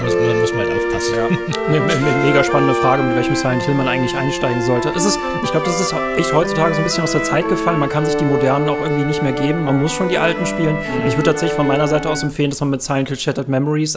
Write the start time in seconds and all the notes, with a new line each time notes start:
0.00 F3 F4 A4 D5
0.50 A#3 A#4
1.49 A3 G4 E5
1.78 G3
1.99 A3 F4 C5 F5
2.45 A#3 D5 G5
2.96 C4 E4 C5
3.47 F3 F4 A5
4.44 F4
4.72 E4
4.92 D4 D5
5.21 C4
5.40 B3 G4 G5
5.63 F5
5.89 C4 E5
6.16 C5
6.41 G3 B4 D5
6.89 G#3 E4 E5
7.38 A3 A4 C#5
7.89 D3 D4 F#5
9.32 D4
9.63 C#4
9.86 B3 B4
10.10 A3
10.34 G3 E5
10.84 A3 C#4 A4
11.32 D3 D4 F#5
11.83 C#4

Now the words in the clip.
Muss, man, muss man halt aufpassen. Ja. Me me mega spannende Frage, mit welchem Silent Hill man eigentlich einsteigen sollte. Es ist, ich glaube, das ist echt heutzutage so ein bisschen aus der Zeit gefallen. Man kann sich die modernen auch irgendwie nicht mehr geben. Man muss schon die alten spielen. Mhm. Ich würde tatsächlich von meiner Seite aus empfehlen, dass man mit Silent Hill Shattered Memories